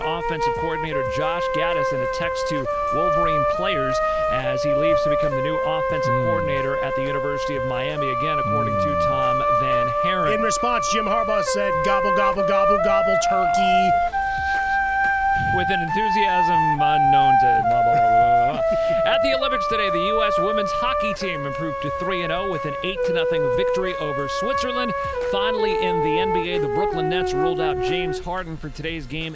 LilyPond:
\new Staff \with { instrumentName = "flute" } { \time 4/4 \tempo 4 = 68 ais'4 c''2 d''4 | dis''4 d''4 c''2~ | c''4 d''2.~ | d''4 c''4 d''8 e''8 f''4 |
g''2 a''4 g''4 | f''4 e''4 d''2 | cis''2 b'4 cis''4~ | cis''8 b'8 a'4 gis'8 fis'4. | }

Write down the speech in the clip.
offensive coordinator Josh Gattis in a text to Wolverine players as he leaves to become the new offensive hmm. coordinator at the University of Miami, again, according to hmm. Tom VanHaaren. In response, Jim Harbaugh said, gobble, gobble, gobble, gobble, turkey. Oh. With an enthusiasm unknown to blah, blah, blah, blah, blah. At the Olympics today, the U.S. women's hockey team improved to 3 0 with an 8 0 victory over Switzerland. Finally, in the NBA, the Brooklyn Nets ruled out James Harden for today's game